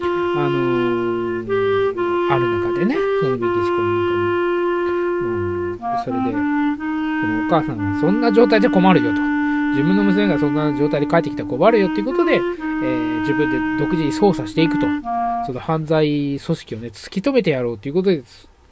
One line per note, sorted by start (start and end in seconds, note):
0.00 1.44 F4
1.46 1.94 G4
1.94 2.90 F4
2.92 3.38 G4
3.38 5.79 F4
5.79 6.03 A#3
6.07 6.30 C4
6.30 6.76 D4
6.76 7.73 D#4
7.75 11.61 D4
11.61 12.07 D#4
12.07 12.55 F4
12.57 14.50 D#4
14.53 15.01 D4
15.01 15.49 A#3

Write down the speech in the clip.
あのー、ある中でね、そのメキシコの中には。まあ、それで、このお母さんはそんな状態じゃ困るよと。自分の娘がそんな状態で帰ってきたら困るよっていうことで、えー、自分で独自に捜査していくと。その犯罪組織をね、突き止めてやろうということで、